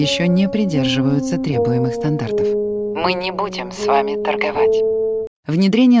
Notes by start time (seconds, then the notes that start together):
0.00 C#4
0.73 C4
1.52 A#3
2.25 G#3
3.02 F#3
3.77 G#3
4.54 A3